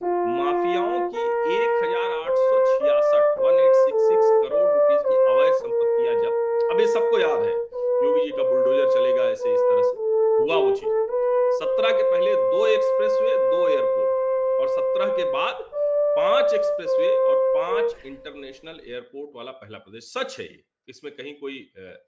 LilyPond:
\new Staff \with { instrumentName = "horn" } { \time 4/4 \tempo 4 = 107 f'2 ais'2 | c''4 d''4 c''4 a'4 | d''4 c''4 ais'2~ | ais'4.~ ais'16 b'4 c''4~ c''16~ |
c''8. b'4 a'4 g'8 a'8 b'16~ | b'8. c''2.~ c''16~ | c''1 | d''2 c''4. ais'8 | }